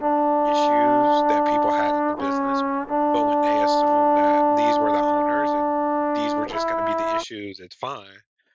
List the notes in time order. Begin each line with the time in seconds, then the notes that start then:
0.00 D4
2.19 C#4
2.88 D4
6.52 E4